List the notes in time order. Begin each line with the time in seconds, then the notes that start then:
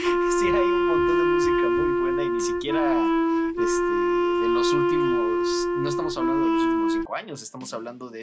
0.00 F4
2.65 E4
3.54 F4
6.16 E4